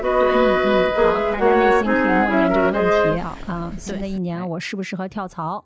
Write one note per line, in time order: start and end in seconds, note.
0.00 0.91 B3
0.00 0.90 F#4
0.00 1.38 B4
0.00 1.13 D#5
0.95 1.13 A#3
0.95 1.36 G#4
1.13 1.35 G#3
1.13 1.35 E5
1.36 1.84 A#3
1.36 1.81 F#4
1.36 1.85 C#5
1.36 1.82 F#5
1.83 2.27 C4
1.83 2.26 D#4
1.83 2.49 G#4
1.83 2.05 G#5
2.06 2.29 F#5
2.26 2.72 C#4
2.26 2.48 E4
2.26 2.73 E5
2.49 2.72 F#4
2.49 2.72 A#4
2.72 3.18 G#3
2.72 3.17 G#4
2.72 3.18 C5
2.72 3.18 D#5